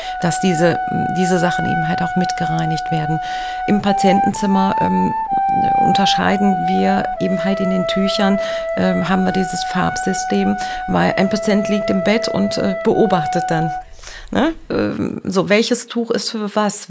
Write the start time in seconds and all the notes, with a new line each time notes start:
0.00 F#5
3.83 G5
4.32 A5
5.26 G5
6.20 F#5
7.15 E5
9.06 F#5
10.97 E5
12.88 F#5